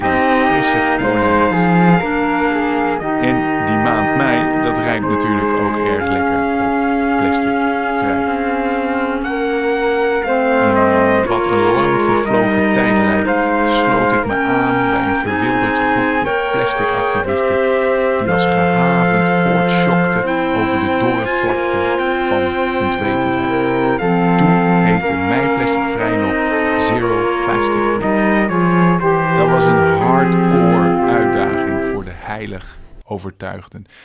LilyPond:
<<
  \new Staff \with { instrumentName = "trumpet" } { \time 4/4 \tempo 4 = 60 dis''4 f''2 dis''4~ | dis''4 c''4 f''2~ | f''4~ f''16 fis''4 f''8 dis''8 cis''8.~ | cis''16 dis''4 f''4 g''4 gis''8.~ |
gis''16 g''4 e''4 f''4.~ f''16~ | f''16 g''4 gis''8. g''2 | f''2 dis''4 cis''4 | dis''8 cis''8 c''8 ais'8 gis'4 g'4 | }
  \new Staff \with { instrumentName = "flute" } { \time 4/4 g'4 c''8 gis'8 ais'8 gis'8 g'4~ | g'4 gis'2.~ | gis'4~ gis'16 ais'4 c''4 ais'8.~ | ais'4~ ais'16 c''4 ais'4 gis'8.~ |
gis'16 cis''4 c''2~ c''8.~ | c''2.~ c''8 ais'8 | a'4 ais'4. a'8 ais'4~ | ais'8 gis'8 g'4. f'4 e'8 | }
  \new Staff \with { instrumentName = "clarinet" } { \time 4/4 dis'2 d'4 dis'4~ | dis'2 cis'2~ | cis'2~ cis'16 c'4 f'8.~ | f'16 dis'2 cis'4 dis'8.~ |
dis'16 ais'8 gis'8 g'4 a'4.~ a'16~ | a'16 e'4 f'4.~ f'16 e'4 | c'4 cis'4 dis'4 f'4 | dis'8 f'8 g'4 c'2 | }
  \new Staff \with { instrumentName = "cello" } { \time 4/4 c'8 ais8 gis8 f8 ais4 dis4~ | dis4 gis4 cis'2~ | cis'16 c'4 ais4 a4 ais8 gis16~ | gis16 g4 gis4 ais4 c'8.~ |
c'16 ais4 c'4 f4.~ f16~ | f16 c'4 f'16 ais8 c'4 c4 | f4 ais4 c'4 ais8 gis8 | g8 f8 e4 f4 c4 | }
>>